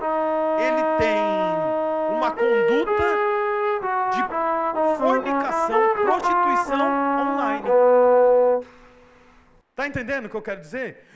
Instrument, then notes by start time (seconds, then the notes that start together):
trombone
0.00 D#4
2.36 A#4
2.86 G#4
3.81 F#4
4.30 E4
4.74 D#4
4.98 C4
5.23 C#4
5.48 E4
5.71 A4
5.95 G#4
6.06 F#4
6.22 F4
6.66 C#4
7.66 B3